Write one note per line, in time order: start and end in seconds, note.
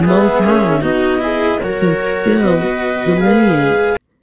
0.00 0.42 G#3
0.00 0.44 B3
0.00 0.79 G#4
0.06 0.83 E5
0.43 0.81 A#3
0.43 0.81 C#4
0.81 1.60 B3
0.81 1.19 D#4
0.81 1.20 F#4
0.81 1.60 D#5
1.19 1.58 E4
1.19 1.62 G#4
1.60 2.40 F#3
1.60 3.17 F#4
1.60 2.39 A#4
1.60 2.39 C#5
2.39 3.21 B3
2.39 3.97 B4
2.39 3.19 D#5
3.17 3.96 G#4
3.17 3.97 F5
3.24 3.59 A#3
3.59 3.97 G#3